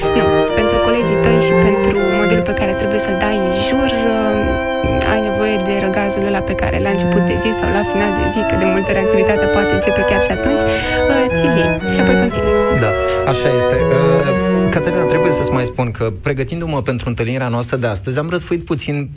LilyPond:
<<
  \new Staff \with { instrumentName = "violin" } { \time 4/4 \tempo 4 = 122 dis''4 d''4 c''2 | f''4 g''2.~ | g''1~ | g''2 a''2~ |
a''2. fis''4 | gis''4 fis''2 gis''4 | fis''4 e''2 dis''4 | cis''2 b'2 | }
  \new Staff \with { instrumentName = "horn" } { \time 4/4 ais'2. a'8 ais'8 | c''1~ | c''1~ | c''1 |
d''4 e''4 cis''4 d''4~ | d''4 cis''4 b'2 | ais'4 b'4 cis''4 b'4~ | b'4 ais'4 fis'2 | }
  \new Staff \with { instrumentName = "horn" } { \time 4/4 g'4 f'4 g'2 | f'4 e'2.~ | e'1~ | e'2 f'2~ |
f'4 e'4 a'2 | b'4 e'4 dis'4 e'8 dis'8 | cis'4 gis'4 fis'2 | gis'4 fis'8 e'8 d'2 | }
  \new Staff \with { instrumentName = "cello" } { \time 4/4 dis4 ais4 e4 f8 g8 | a8 f8 c'2.~ | c'1~ | c'2 f4 f'4 |
d'4 cis'4 a4 d'4 | b4 a4 b4 e4 | fis4 gis4 ais4 b4 | e4 fis4 b,2 | }
>>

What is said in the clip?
Nu, pentru colegii tăi și pentru modelul pe care trebuie să-l dai în jur, uh, ai nevoie de răgazul ăla pe care la început de zi sau la final de zi, că de multe ori activitatea poate începe chiar și atunci, uh, ți-l iei și apoi continui. Da, așa este. Uh, Caterina, trebuie să-ți mai spun că pregătindu-mă pentru întâlnirea noastră de astăzi, am răsfuit puțin